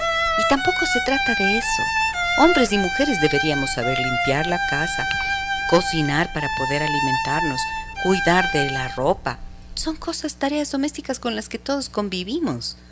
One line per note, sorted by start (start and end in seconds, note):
0.00 0.54 E5
0.56 1.08 F#5
1.08 1.61 G5
1.61 2.13 A5
2.13 2.67 F5
2.69 3.77 G5
3.81 4.35 F5
4.35 6.38 G5
6.38 7.95 A5
7.95 9.03 G5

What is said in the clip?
Y tampoco se trata de eso. Hombres y mujeres deberíamos saber limpiar la casa, cocinar para poder alimentarnos, cuidar de la ropa. Son cosas, tareas domésticas con las que todos convivimos,